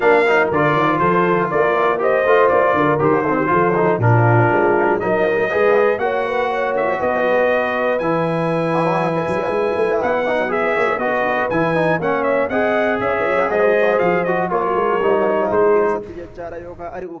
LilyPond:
<<
  \new Staff \with { instrumentName = "trumpet" } { \time 4/4 \tempo 4 = 120 f''4 d''4 c''4 d''4 | dis''4 d''4 c''2 | ais'2 dis''2 | fis''4. e''8 dis''2 |
gis''1 | fis''4 e''4 dis''4 gis''4 | fis''8 e''8 fis''4 e''4 dis''4 | f''8 dis''8 cis''2 c''4 | }
  \new Staff \with { instrumentName = "horn" } { \time 4/4 ais'2 a'4 ais'4 | c''4. ais'4 a'16 g'16 a'4 | f'2 ais'4 b'4 | cis''8 b'8 cis''4 b'2~ |
b'1~ | b'4. cis''8 b'2 | cis''4 dis''4 cis''4 c''4~ | c''4 ais'2 gis'4 | }
  \new Staff \with { instrumentName = "trombone" } { \time 4/4 d'8 dis'8 f'2. | g'8 f'4. g'8 c'8 f'8 dis'8 | d'2 dis'4 gis'4 | fis'1 |
e'1~ | e'8 dis'8 gis'4 fis'4 e'8 dis'8 | cis'4 gis'2.~ | gis'8 fis'8 f'4 dis'2 | }
  \new Staff \with { instrumentName = "tuba" } { \time 4/4 ais4 d8 dis8 f4 ais4~ | ais8 a8 ais8 d8 dis4 f4 | ais,4 gis4 fis4 gis4 | ais2 b2 |
e2~ e8 fis8 gis8 a8 | b4. ais8 b4 e4 | ais4 c'4 cis'4 gis4 | f4 ais8 gis8 g4 gis4 | }
>>